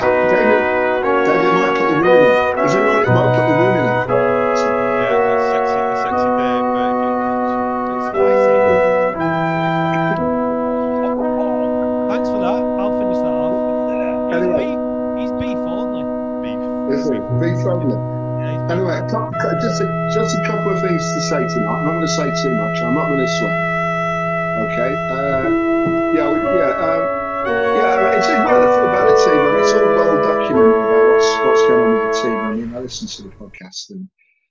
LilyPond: <<
  \new Staff \with { instrumentName = "trumpet" } { \time 4/4 \tempo 4 = 59 b'4 cis''4 dis''8 e''8 fis''4 | e''2 dis''2 | e''4 g''4 fis''2~ | fis''1~ |
fis''2. e''4~ | e''1~ | e''2. fis''8 e''8 | d''2 cis''2 | }
  \new Staff \with { instrumentName = "horn" } { \time 4/4 fis'2. b'4 | cis''2 b'2~ | b'1~ | b'1~ |
b'1~ | b'1~ | b'2 cis''2 | b'2 a'2 | }
  \new Staff \with { instrumentName = "trombone" } { \time 4/4 dis'4 cis'4 b8 cis'8 dis'4 | gis'4 fis'2. | b4 e'2 dis'4~ | dis'1~ |
dis'2. gis'4~ | gis'1~ | gis'2. fis'4~ | fis'4 e'2. | }
  \new Staff \with { instrumentName = "tuba" } { \time 4/4 b4 ais4 b4 b,4 | b4 ais4 b2 | g8 fis8 e4 b2~ | b1~ |
b4 b,2 e4~ | e1~ | e4 e'4 cis'4 ais4 | b8 a8 gis4 a2 | }
>>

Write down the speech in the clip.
cats. David. David might put the women off. Is it worried it might put the women off him or something? yeah, the sexy, the sexy there. But if you, God, gee, whiz, It's spicy. stinks. Oh, yeah, he's got a Thanks for that. I'll finish that off. He's, Anyway. beef, he's beef only. Beef. Is it? Beef only. Yeah, Anyway, a only. cou- cou- just a, just a couple of things to say tonight. I'm not going to say too much. I'm not going to swear. Okay. Uh, yeah. We, yeah. Um, yeah. It's about the about the team. I mean, it's all well documented about what's what's going on with the team. I mean, I listened to the podcast, and